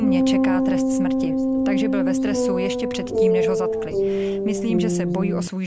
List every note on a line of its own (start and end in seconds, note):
0.00 2.31 C4
2.31 3.09 B3
3.12 3.90 A3
3.91 4.68 G3
4.68 5.46 F3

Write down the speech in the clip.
mě čeká trest smrti takže byl ve stresu ještě předtím, než ho zatkli. Myslím, že se bojí o svůj